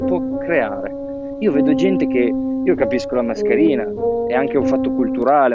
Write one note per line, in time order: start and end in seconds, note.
0.00 0.31 C4
0.31 1.52 C#4
1.52 2.75 C4
2.77 3.35 C#4
3.35 3.96 G#3
3.97 4.58 A#3
4.60 5.21 C4